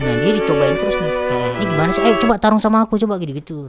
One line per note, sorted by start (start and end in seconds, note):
0.00 0.38 D4
0.00 1.53 F#4
0.00 0.76 A4
0.00 1.53 D5
0.38 0.76 C#4
0.76 1.54 B3
0.76 1.92 B4
1.53 2.30 E4
1.53 2.30 G4
1.53 2.30 E5
1.94 2.30 C#5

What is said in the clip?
Nah, dia dicobain terus nih. Hmm. Ini gimana sih? Ayo coba tarung sama aku coba gitu-gitu.